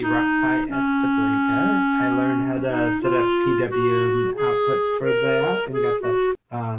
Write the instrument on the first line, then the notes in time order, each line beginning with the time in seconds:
clarinet
0.00 D#4
0.68 C#4
2.68 D#4
3.01 F4
3.68 F#4
4.34 G#4
5.02 A#4
5.72 G#4
6.00 F#4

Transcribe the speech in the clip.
RockPi S to Blinka. I learned how to set up PWM output for that and got that uh,